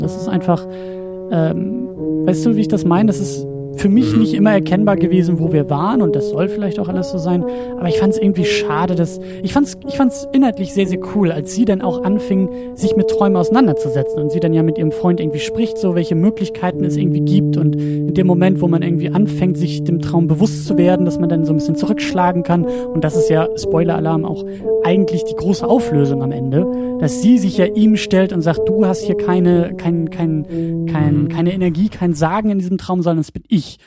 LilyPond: \new Staff \with { instrumentName = "tuba" } { \time 4/4 \tempo 4 = 61 fis2 dis4 cis4 | dis4 e8 fis8 gis4 cis'8 b8 | a8 gis8 fis4 cis'4 fis4 | b4 a2.~ |
a4 d2.~ | d4 d'4. cis'8 b8 a8 | g4 a4 ais4 b4 | gis4 a8 gis8 fis4 e4 | }